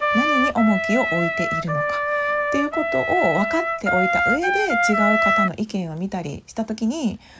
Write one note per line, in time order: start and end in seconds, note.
0.00 0.55 D5
0.56 1.66 E5
1.67 2.71 D5
2.71 3.81 E5
3.84 4.39 F5
4.42 4.69 G5
4.69 4.93 F5
4.93 5.48 E5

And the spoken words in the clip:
何に重きを置いているのか。っていうことを分かっておいた上で違う方の意見を見たりした時に